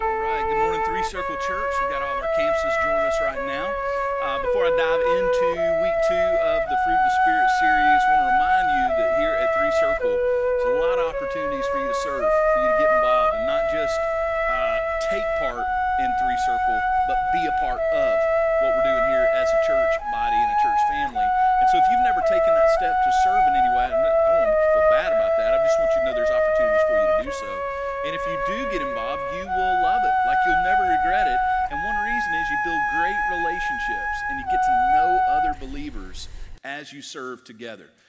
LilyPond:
\new Staff \with { instrumentName = "flute" } { \time 4/4 \tempo 4 = 54 a'4 cis''4 e''4 cis''4 | b'4 e''4 fis''2 | e''4 b'4 cis''4 dis''4 | e''2 fis''2 |
e''2 gis''4 fis''4 | e''8 fis''4 e''8 dis''8 e''4 dis''8~ | dis''8 cis''2 fis''4.~ | fis''8 gis''2~ gis''8 fis''4 | }